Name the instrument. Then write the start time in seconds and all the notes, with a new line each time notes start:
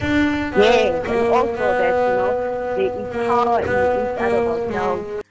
double bass
0.00 D4
0.52 B3
1.06 A#3
1.55 B3
3.11 A#3
3.65 B3
4.17 A#3
4.69 G#3